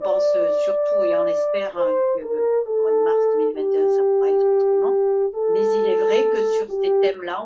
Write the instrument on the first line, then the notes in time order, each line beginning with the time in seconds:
horn
0.00 D5
1.75 C5
2.21 A#4
2.65 A4
3.54 G4
5.33 A4
6.68 G4